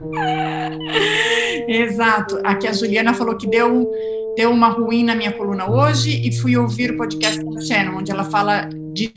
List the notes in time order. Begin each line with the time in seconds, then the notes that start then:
0.00 D#3
1.13 A#3
2.25 G3
3.43 A3
4.52 A#3
5.66 A#2
6.81 D#3